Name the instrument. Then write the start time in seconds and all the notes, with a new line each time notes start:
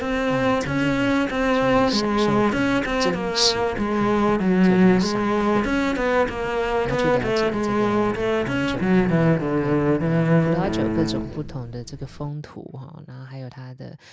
cello
0.00 C4
0.66 C#4
1.30 C4
1.92 G#3
2.52 C#4
2.85 C4
3.13 A#3
3.78 G#3
4.39 F#3
5.02 G#3
5.64 C#4
5.96 B3
6.29 A#3
6.89 B3
7.22 A3
7.52 G#3
8.15 A3
8.47 C#4
8.80 F#3
9.09 E3
9.39 D3
10.00 E3
10.67 A2